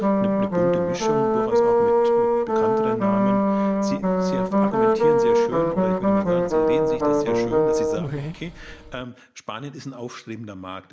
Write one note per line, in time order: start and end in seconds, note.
0.00 0.50 G3
0.50 0.99 F3
0.99 1.49 A3
1.50 2.46 A#3
2.46 2.96 A3
2.99 3.99 G3
4.01 4.50 F#3
4.50 4.71 G3
4.71 4.96 A3
4.98 5.48 A#3
5.51 5.75 E3
5.75 6.00 F#3
6.02 6.24 G3
6.24 6.49 F3
6.49 6.99 D#3
6.99 7.24 D3
7.24 7.49 A#2
7.49 7.99 D#3